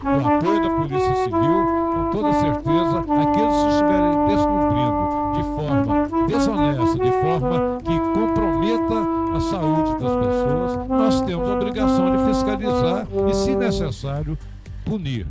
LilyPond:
\new Staff \with { instrumentName = "saxophone" } { \time 4/4 \tempo 4 = 138 cis'8 d'8 e'4 fis'4 e'4~ | e'4 d'4 e'4 d'4~ | d'1~ | d'4 cis'8 d'8 e'8 cis'8 d'8 e'8 |
fis'4 b4 e'2~ | e'2 dis'4 b4~ | b4 c'4 b4 c'4~ | c'4 b4 g2 | }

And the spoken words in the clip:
do apoio da Polícia Civil, com toda certeza, aqueles se estiverem descumprindo de forma desonesta, de forma que comprometa a saúde das pessoas, nós temos a obrigação de fiscalizar e, se necessário, punir.